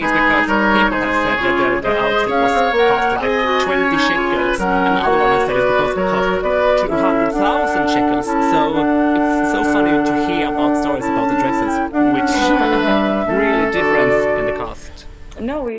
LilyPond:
<<
  \new Staff \with { instrumentName = "flute" } { \time 4/4 \tempo 4 = 131 b'4 cis''4 c''4 cis''4 | dis''4 f''4 fis''4 gis''4~ | gis''2 fis''2 | d''4 cis''4 d''4 e''4 |
fis''2 a''4 fis''4~ | fis''1 | a''4. g''8 fis''2 | e''2 d''2 | }
  \new Staff \with { instrumentName = "oboe" } { \time 4/4 gis'4 ais'4 gis'2 | c''4 cis''2 dis''4 | cis''4. b'8 ais'4 cis''4 | b'4 ais'4 b'4 a'4~ |
a'1~ | a'1~ | a'2. b'4~ | b'4 a'2. | }
  \new Staff \with { instrumentName = "clarinet" } { \time 4/4 dis'2. f'4 | gis'2 ais'4 gis'8 fis'8~ | fis'8 dis'8 f'4 cis'4 fis'4~ | fis'2. e'4 |
d'2 e'4 d'4~ | d'1 | e'8 d'8 e'4 d'2~ | d'4 cis'4 fis'2 | }
  \new Staff \with { instrumentName = "bassoon" } { \time 4/4 gis4 g4 gis4 cis4 | gis4 cis'8 c'8 ais4 c'4 | cis'4 cis4 fis4 ais4 | b4 fis4 b4 cis'4 |
d'2 cis'4 d'4~ | d'4 d2 d'4 | cis'2 d'8 cis'8 b8 a8 | g4 a4 d2 | }
>>